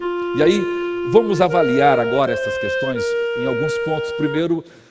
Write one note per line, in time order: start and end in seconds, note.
0.00 1.47 F4
1.47 2.21 A#4
2.24 2.94 C5
2.94 4.42 A#4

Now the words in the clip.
E aí, vamos avaliar agora essas questões em alguns pontos. Primeiro,